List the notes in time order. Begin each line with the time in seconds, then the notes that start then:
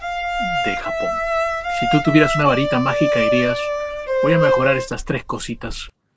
0.00 F5
0.83 E5
1.63 F5
2.03 E5
2.45 D5
4.06 C5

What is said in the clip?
de Japón? Si tú tuvieras una varita mágica, dirías, voy a mejorar estas tres cositas.